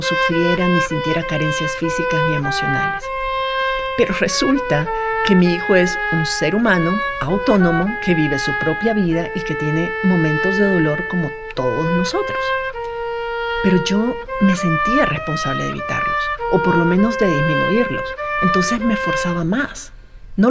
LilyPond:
\new Staff \with { instrumentName = "oboe" } { \time 4/4 \tempo 4 = 99 c''8 b'8 c''8 b'8 c''4 b'4 | g'4 c''2 cis''8 b'8 | a'4 gis'2 cis''4 | b'8 fis'8 gis'2 a'4~ |
a'2. b'4 | c''4 ais'2~ ais'8 c''8 | d''4 dis''4 d''4 ais'4 | c''2 d''4 c''4 | }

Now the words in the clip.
sufriera ni sintiera carencias físicas ni emocionales. Pero resulta que mi hijo es un ser humano autónomo que vive su propia vida y que tiene momentos de dolor como todos nosotros. Pero yo me sentía responsable de evitarlos, o por lo menos de disminuirlos. Entonces me forzaba más. No